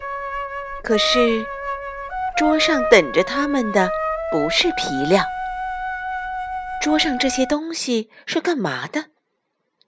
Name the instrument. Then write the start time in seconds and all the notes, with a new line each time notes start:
flute
0.00 C#5
0.88 D#5
1.26 C#5
2.09 F#5
2.33 F5
2.52 D#5
2.92 C#5
3.76 D#5
4.16 E5
4.61 F#5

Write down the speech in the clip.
可是桌上等着他们的。不是皮料。桌上这些东西是干嘛的？